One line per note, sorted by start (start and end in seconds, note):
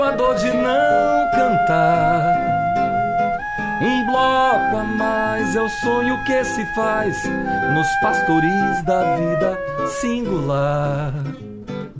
0.00 0.66 D#5
0.66 3.38 F5
3.38 4.06 G#5
4.06 4.74 G5
4.75 7.45 G#5
7.45 8.81 G5
8.85 9.16 F5
9.16 9.50 D#5
9.51 10.19 C#5